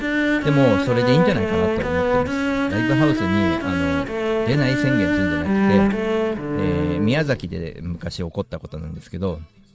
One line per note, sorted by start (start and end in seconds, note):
0.00 0.41 D4
0.41 0.86 C#4
0.86 1.32 B3
1.35 1.80 A3
1.82 2.26 B3
2.26 2.71 C#4
2.71 3.16 D#4
3.16 3.61 E4
3.61 4.06 C#4
4.07 4.52 A3
4.54 5.45 D4
5.45 5.90 G3
5.91 6.37 A3
6.37 7.28 D3